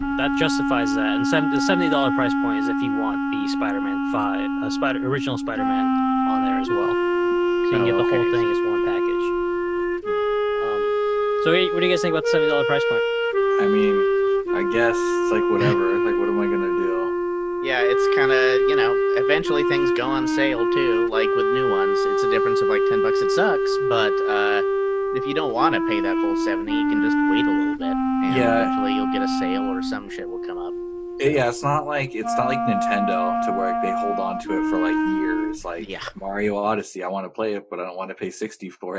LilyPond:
\new Staff \with { instrumentName = "clarinet" } { \time 4/4 \tempo 4 = 54 cis'1~ | cis'4 c'4 f'2~ | f'4 gis'2 ais'4 | g'4 f'2. |
g'4. f'8 dis'8 f'8 g'4~ | g'2. e'4 | d'4 c'2 f'4~ | f'4 ais2 dis'4 | }